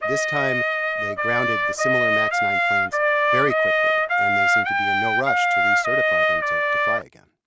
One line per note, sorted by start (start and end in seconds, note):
0.01 1.16 D#5
1.16 1.74 D5
1.77 2.31 D#5
2.31 2.89 F5
2.92 3.49 D5
3.49 4.07 D#5
4.09 4.64 F5
4.64 5.23 G5
5.25 5.84 F5
5.84 6.41 D#5
6.41 7.00 D5